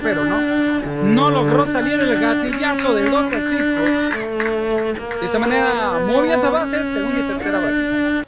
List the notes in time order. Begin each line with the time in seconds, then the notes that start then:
0.00 D4
0.84 D3
1.65 D4
2.49 C#4
3.31 D4
4.12 A3
4.98 A#3
5.75 B3
6.57 C#4
7.42 D4